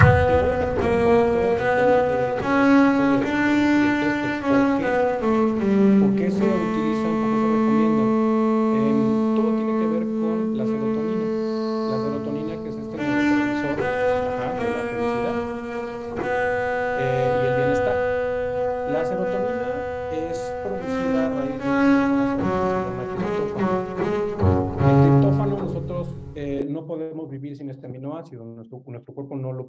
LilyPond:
\new Staff \with { instrumentName = "double bass" } { \time 4/4 \tempo 4 = 75 b4 ais4 b4 cis'4 | d'4. cis'8 b8 a8 g4 | a1~ | a1~ |
a16 d'4 b4 ais4.~ ais16~ | ais16 b2.~ b8.~ | b2 c'4 cis'4 | fis4 gis8 fis8 gis8 fis,8 cis4 | }